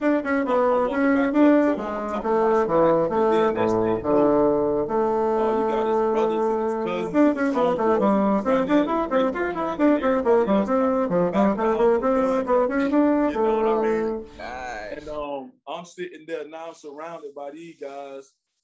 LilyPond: \new Staff \with { instrumentName = "bassoon" } { \time 4/4 \tempo 4 = 135 d'8 cis'8 b4 cis'4 d'4 | gis4 a4 e4 a4 | a,4 d2 a4~ | a1 |
d'8 cis'8 b8 a8 g4 c'8 d'8 | e'8 c'8 f'8 e'8 d'8 c'8 ais8 g8 | c'4 f8 g8 a8 ais8 c'4 | b8 cis'8 d'4 a2 | }